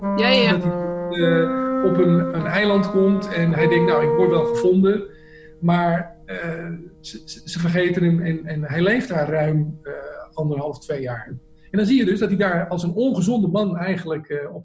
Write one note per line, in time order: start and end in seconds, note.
0.00 0.59 G3
0.59 1.18 F3
1.18 2.35 C4
2.36 3.54 G#3
3.55 4.71 A#3
4.71 12.93 D#3